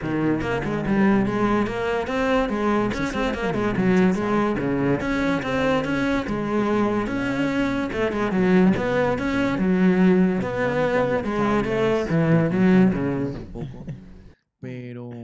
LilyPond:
\new Staff \with { instrumentName = "cello" } { \time 4/4 \tempo 4 = 144 dis4 ais8 gis8 g4 gis4 | ais4 c'4 gis4 cis'8 c'8 | ais8 gis8 fis4 gis4 cis4 | cis'4 c'4 cis'4 gis4~ |
gis4 cis'2 a8 gis8 | fis4 b4 cis'4 fis4~ | fis4 b2 gis4 | a4 e4 fis4 cis4 | }